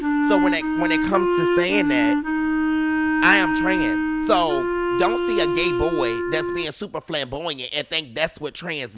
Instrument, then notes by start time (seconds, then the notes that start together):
clarinet
0.00 D4
0.58 D#4
1.10 F4
1.68 D4
2.22 D#4
4.46 F4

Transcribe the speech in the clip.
So when it when it comes to saying that, I am trans. So don't see a gay boy that's being super flamboyant and think that's what trans